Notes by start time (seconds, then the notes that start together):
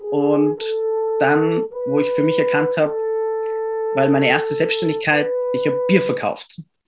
0.00 G#4
0.57 A4
1.71 B4
2.81 A4
5.10 B4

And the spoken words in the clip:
Und dann, wo ich für mich erkannt habe, weil meine erste Selbstständigkeit, ich habe Bier verkauft.